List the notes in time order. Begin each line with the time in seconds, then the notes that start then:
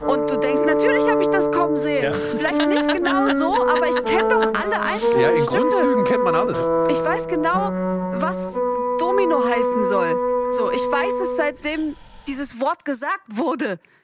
0.00 D3
2.48 D4
3.00 C#4
3.52 B3
4.03 A3
4.52 G#3
5.00 A#3
5.48 B3
6.50 E3
7.52 F#3
8.52 B3